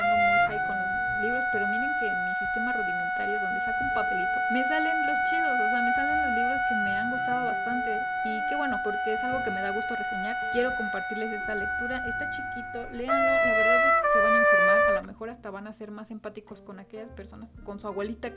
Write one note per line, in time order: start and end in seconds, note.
0.00 0.48 F5
0.49 13.07 F#5
13.08 14.02 E5
14.02 14.99 D5